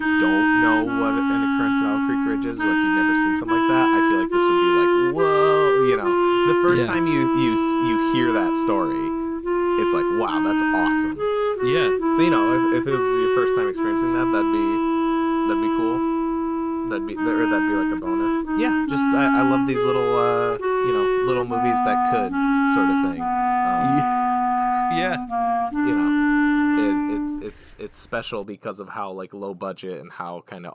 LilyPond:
\new Staff \with { instrumentName = "clarinet" } { \time 4/4 \tempo 4 = 70 dis'4 cis'2 dis'4 | e'4 f'4 g'4 f'4 | e'2. f'4 | dis'4 gis'8 fis'8 e'4 fis'4 |
e'1 | dis'4 e'8 dis'8 cis'4 gis'4 | fis'4 b4 cis'4 b4~ | b4. ais8 d'2 | }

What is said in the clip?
don't know what an occurrence in Owl Creek Bridge is, like you'd never seen something like that, I feel like this would be like whoa, you know, the first Yeah. time you you you hear that story, it's like wow, that's awesome. yeah. So you know, if, if it was your first time experiencing that, that'd be that'd be cool. That'd be or that'd be like a bonus. Yeah, just I, I love these little uh you know little movies that could sort of thing. Um, Yeah. you know, it it's it's it's special because of how like low budget and how kind of